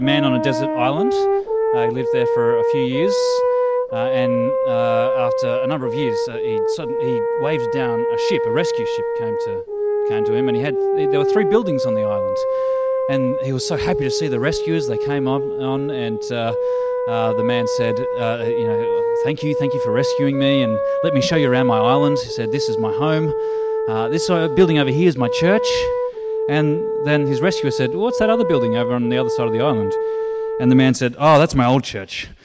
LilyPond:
\new Staff \with { instrumentName = "horn" } { \time 4/4 \tempo 4 = 62 dis'4 g'8 a'8 ais'4 b'4 | c''2 ais'8 a'8 ais'4~ | ais'2 gis'4 g'4 | c''2 gis'2~ |
gis'4 b'2 ais'4 | b'4 cis''4 b'4 a'4~ | a'2 b'4 a'4~ | a'4 b'4 a'2 | }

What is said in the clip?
man on a desert island. Uh, he lived there for a few years. Uh, and after a number of years, he, suddenly, he waved down a ship, a rescue ship came to, came to him, and he had there were three buildings on the island, and he was so happy to see the rescuers. They came on, on and. Uh, uh, the man said, uh, You know, thank you, thank you for rescuing me, and let me show you around my island. He said, This is my home. Uh, this building over here is my church. And then his rescuer said, What's that other building over on the other side of the island? And the man said, Oh, that's my old church.